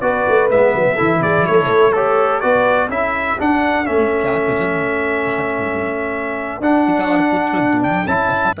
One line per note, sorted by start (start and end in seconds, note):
0.00 0.25 B3
0.00 0.49 F#4
0.00 0.94 B4
0.00 0.48 D5
0.28 0.51 A3
0.50 0.74 G#3
0.50 0.96 B3
0.50 1.22 E5
0.74 0.98 F#3
0.94 1.47 E3
0.94 1.92 E4
0.94 1.18 A4
1.22 1.47 G#4
1.22 1.46 D5
1.46 2.43 A3
1.46 1.93 A4
1.46 1.92 C#5
1.92 2.41 G4
1.92 2.40 A4
1.92 2.41 C#5
2.40 2.89 B3
2.40 2.89 F#4
2.40 2.89 B4
2.40 2.88 D5
2.89 3.37 C#4
2.89 3.37 E4
2.89 8.53 A4
2.89 3.38 E5
3.39 3.85 D4
3.39 3.88 D4
3.39 3.86 F#5
3.85 6.60 A3
3.85 6.61 C#4
3.85 6.62 E5
6.60 8.04 D4
6.60 8.06 D4
6.60 7.82 F#5
7.83 8.06 G5
8.06 8.53 C#4
8.06 8.53 E4
8.06 8.53 A5